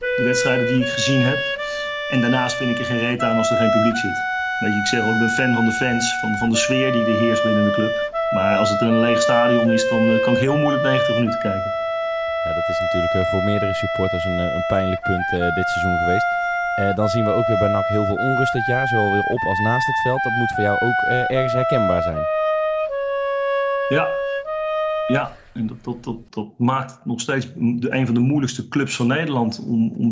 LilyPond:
\new Staff \with { instrumentName = "clarinet" } { \time 4/4 \tempo 4 = 76 b'4 cis''4 d''2 | e''4 fis''2.~ | fis''16 d''2 e''4 d''8.~ | d''16 c''4 d''4 e''4.~ e''16~ |
e''2. f''16 g''16 f''8~ | f''4. e''4. f''8 g''8~ | g''8 a''4 g''8 fis''4 e''4 | dis''4 cis''2 dis''4 | }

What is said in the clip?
De wedstrijden die ik gezien heb. En daarnaast vind ik er geen reet aan als er geen publiek zit. Weet je, ik zeg ook, ik ben fan van de fans, van, van de sfeer die er heerst binnen de club. Maar als het een leeg stadion is, dan eh, kan ik heel moeilijk 90 minuten kijken. Ja, dat is natuurlijk eh, voor meerdere supporters een, eh, een pijnlijk punt dit seizoen geweest. dan zien we ook weer bij NAC heel veel onrust dit jaar, zowel weer op als naast het veld. Dat moet voor jou ook ergens herkenbaar zijn. Ja, ja. en dat, maakt nog steeds de, een van de moeilijkste clubs van Nederland om, om